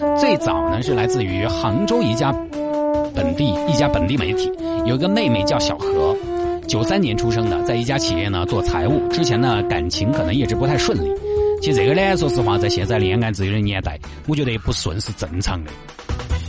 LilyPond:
\new Staff \with { instrumentName = "horn" } { \time 4/4 \tempo 4 = 145 d'4 e'4 fis'4 e'4~ | e'2 d'4. cis'8 | d'2 fis'4 e'4 | d'2 g'4 f'4 |
e'4 f'2 e'4 | f'1 | dis'4 f'4. g'8 gis'4 | g'4 f'2 fis'4 | }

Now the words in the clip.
最早呢是来自于杭州一家本地一家本地媒体，有一个妹妹叫小何。九三年出生的，在一家企业呢做财务。之前呢感情可能一直不太顺利。其实这个呢，说实话，在现在恋爱自由的年代，我觉得也不顺是正常的，